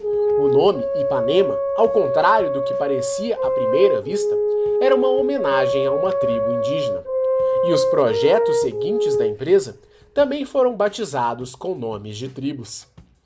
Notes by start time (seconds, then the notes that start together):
0.00 G#4
0.71 C#5
3.35 C5
4.02 G#4
5.35 C#5
7.05 C5
8.03 A#4
8.70 G#4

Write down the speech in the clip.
O nome Ipanema, ao contrário do que parecia à primeira vista, era uma homenagem a uma tribo indígena. E os projetos seguintes da empresa também foram batizados com nomes de tribos.